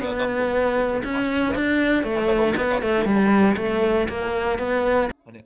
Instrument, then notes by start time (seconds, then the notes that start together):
cello
0.00 B3
1.04 C#4
1.55 D4
2.03 A3
2.56 B3
2.81 A3
3.05 G3
3.56 A3
4.08 A#3
4.58 B3